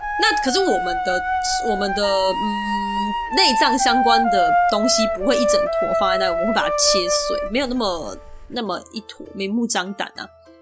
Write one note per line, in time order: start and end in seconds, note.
0.00 0.45 G#5
0.45 1.86 F#5
1.86 1.98 G5
2.01 3.29 A#5
3.29 3.77 A5
3.78 4.23 G5
4.23 4.71 F5
4.71 5.18 E5
5.19 5.66 D5
5.66 6.58 E5
6.58 7.53 D5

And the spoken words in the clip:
那可是我们的我们的嗯内脏相关的东西不会一整坨放在那里，我们会把它切碎，没有那么那么一坨明目张胆啊。